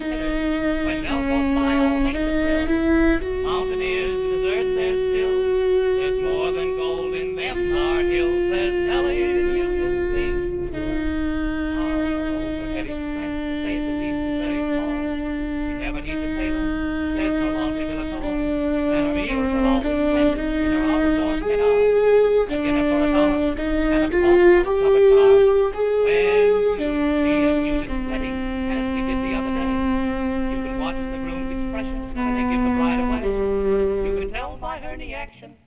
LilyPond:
\new Staff \with { instrumentName = "viola" } { \time 4/4 \tempo 4 = 56 dis'4 cis'4 dis'8 e'8 fis'4~ | fis'2. f'4~ | f'2 dis'2 | d'2. dis'4~ |
dis'4 d'4 c'8 d'8 dis'4 | gis'4 d'4 dis'8 f'8 g'4 | gis'4 d'4 c'2~ | c'2 b4 g4 | }